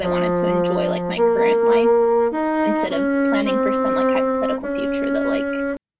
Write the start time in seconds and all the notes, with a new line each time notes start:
0.02 F3
1.16 A#3
2.31 D#4
2.89 C#4
3.44 C4
4.62 C#4